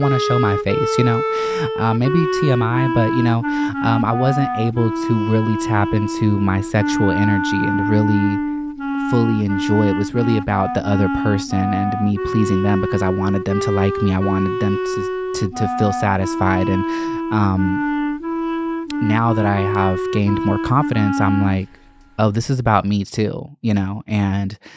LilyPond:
\new Staff \with { instrumentName = "clarinet" } { \time 4/4 \tempo 4 = 89 gis'4 a'2 fis'4 | e'4 d'8 cis'8 b4 e'4~ | e'2 d'2~ | d'4 cis'4 d'4 cis'8 b8 |
cis'4 b4 fis'2 | g'4 fis'2 b4 | e'2 d'4 e'4 | d'8 e'8 fis'4 e'8. d'16 cis'4 | }